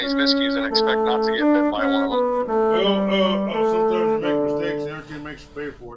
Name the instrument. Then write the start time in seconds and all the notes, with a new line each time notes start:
bassoon
0.00 C#4
0.70 A3
1.37 D4
1.77 C#4
2.09 B3
2.46 A3
2.83 G3
3.51 A3
4.20 D3